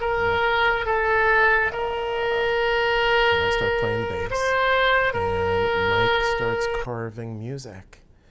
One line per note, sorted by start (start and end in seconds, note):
0.00 0.85 A#4
0.85 1.71 A4
1.72 4.29 A#4
4.30 5.13 C5
5.13 6.84 A#4